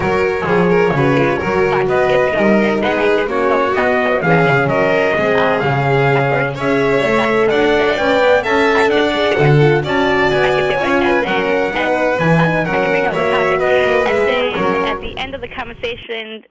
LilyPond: <<
  \new Staff \with { instrumentName = "trumpet" } { \time 4/4 \tempo 4 = 128 cis''1 | dis''2 b'4 cis''4 | dis''4 f''4 dis''2 | f''2 e''2 |
fis''4 g''4 a''4 fis''4~ | fis''4 a''4 gis''2 | fis''2 gis''4 fis''4 | e''4 dis''4 e''8. gis'16 cis''4 | }
  \new Staff \with { instrumentName = "violin" } { \time 4/4 ais'4 gis'8 ais'8 b'4 ais'4 | b'4 ais'4 gis'4 fis'4~ | fis'4 gis'4 ais'4 gis'4~ | gis'2 cis''2 |
d''2 e''4 d''4 | a'4 d''2 cis''8 b'8 | ais'4 b'2 ais'4 | cis''4 b'2 ais'4 | }
  \new Staff \with { instrumentName = "horn" } { \time 4/4 fis'4 gis'4 fis'8 f'8 fis'4~ | fis'4 dis'2 cis'4 | b4 cis'2 c'4 | cis'2 gis'4 a'4~ |
a'4 b'4 a'4. gis'8 | fis'8 f'8 fis'2 f'4 | cis'4 dis'4 e'8 dis'8 cis'4 | fis'2 gis'8 b8 cis'4 | }
  \new Staff \with { instrumentName = "double bass" } { \time 4/4 fis4 f4 cis4 fis4 | b4 g4 gis4 ais4 | b4 e8 cis8 fis4 gis4 | cis2 cis'4 a4 |
d'4 cis'8 b8 cis'4 d'4 | d4 cis'4 b4 cis'4 | fis4 b4 e4 fis4 | ais4 b8 ais8 gis4 fis4 | }
>>